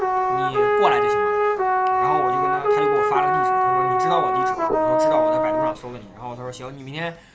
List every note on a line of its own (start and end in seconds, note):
0.00 0.52 F#4
0.54 1.58 G#4
1.58 2.62 F#4
2.64 3.14 G#4
3.14 4.57 F#4
4.57 4.70 E4
4.72 5.76 D#4